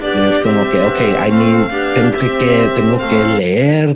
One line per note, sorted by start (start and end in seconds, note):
0.00 0.42 B3
0.00 0.43 D4
0.00 1.28 G4
0.00 0.43 D5
0.42 0.85 C4
0.42 1.70 C4
0.42 1.29 E5
0.86 1.29 B3
1.28 1.71 A3
1.28 1.70 A4
1.28 2.11 F5
1.70 2.13 B3
1.70 2.13 D4
1.70 2.98 G4
2.11 3.00 C4
2.11 3.39 C4
2.11 2.96 E5
2.98 3.39 A3
2.98 3.39 A4
2.98 3.39 F5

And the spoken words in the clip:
Y es como que, ok, I need, tengo que, que, tengo que leer,